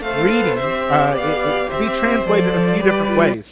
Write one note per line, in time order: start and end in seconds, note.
0.00 0.28 A3
0.00 0.59 A4
0.00 1.12 C5
0.00 0.55 F5
0.30 0.58 B3
0.55 1.11 C4
0.55 1.11 E5
0.62 2.26 G4
1.11 1.67 B3
1.11 1.68 D5
1.11 1.70 F5
1.68 2.25 C4
1.68 2.79 C5
1.68 2.26 E5
2.25 2.79 F3
2.25 2.79 A4
2.25 3.34 D5
2.79 3.34 G3
2.79 3.07 G4
2.79 3.34 B4
3.08 3.34 F4